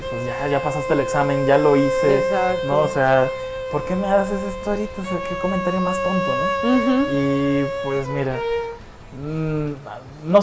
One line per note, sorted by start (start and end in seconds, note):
0.00 5.04 C5
5.04 8.03 C#5
8.03 8.27 B4
8.31 8.78 A#4